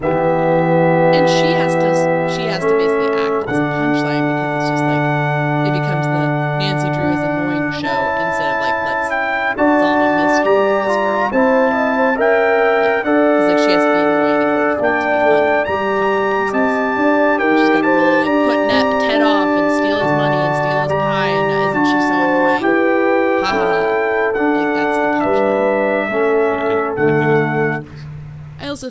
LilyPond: <<
  \new Staff \with { instrumentName = "trumpet" } { \time 4/4 \tempo 4 = 69 e''1 | fis''1~ | fis''4 a''4. g''8 a''4 | ais''4 a''4 g''4 fis''4~ |
fis''4 g''4 ais''4 a''4 | g''8 a''8 ais''4 a''2 | ais''4 a''4 g''2 | fis''4 e''2 fis''4 | }
  \new Staff \with { instrumentName = "horn" } { \time 4/4 g'2. a'4~ | a'1~ | a'2. d''4~ | d''4 c''8 dis''16 c''16 e''4 d''4~ |
d''2. dis''8 d''8 | ais'8 c''8 d''2.~ | d''4. c''8 b'4 a'4~ | a'4 b'4 a'2 | }
  \new Staff \with { instrumentName = "trombone" } { \time 4/4 b2. cis'4 | d'1~ | d'4 e'2 fis'4 | g'8 f'8 e'4 ais'4 a'4~ |
a'4 d'4 g'2~ | g'2. fis'4 | g'4 fis'4 g'4 e'4 | d'2 cis'4 a4 | }
  \new Staff \with { instrumentName = "tuba" } { \time 4/4 e2. a4 | d1 | d'4 cis'2 d'4 | g4 c'4 cis'4 d'4~ |
d'4 ais8 a8 g4 c'8 d'8 | dis'4 d'8 c'8 d'4 d4 | g4 d'4 e'4 cis'4 | d'4 g4 a4 d4 | }
>>